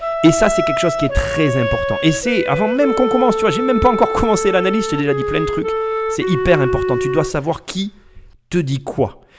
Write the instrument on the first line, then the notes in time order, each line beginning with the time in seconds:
clarinet
0.00 E5
1.09 C#5
2.23 B4
2.80 A4
5.05 G#4
5.61 A4
6.19 F#4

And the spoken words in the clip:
Et ça, c'est quelque chose qui est très important. Et c'est, avant même qu'on commence, tu vois, j'ai même pas encore commencé l'analyse, je t'ai déjà dit plein de trucs. C'est hyper important. Tu dois savoir qui te dit quoi?